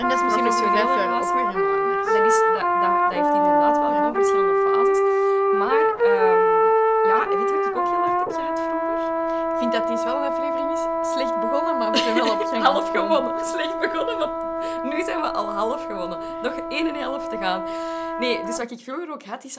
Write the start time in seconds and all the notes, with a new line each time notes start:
0.00 F4
1.54 G4
2.06 A4
2.61 F4
3.13 D4
4.14 G4
5.68 A4
5.98 A#4
6.19 A4
7.25 G4
7.75 F4
8.29 E4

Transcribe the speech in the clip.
En dat is misschien over professionele vijf jaar relatie- ook weer helemaal anders. dat, is, dat, dat, dat heeft inderdaad wel Ja. gewoon verschillende fases. Maar ehm, ja, weet je wat ik ook heel hard heb gehad vroeger? Ik vind dat deze wel een aflevering is. Slecht begonnen, maar we zijn wel op gang half gewonnen. Slecht begonnen, maar nu zijn we al half gewonnen. Nog één en helft te gaan. Nee, dus wat ik vroeger ook had, is...